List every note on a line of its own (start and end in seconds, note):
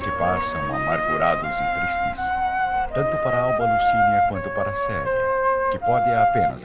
0.00 0.72 C#5
0.72 1.42 D#5
1.42 2.15 F5
2.15 2.87 F#5
2.90 3.59 D#5
3.59 4.31 F5
4.33 5.04 C#5
5.04 5.77 C5
5.81 6.51 F5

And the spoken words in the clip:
se passam amargurados e tristes, tanto para Alba Lucínia quanto para Célia, que pode apenas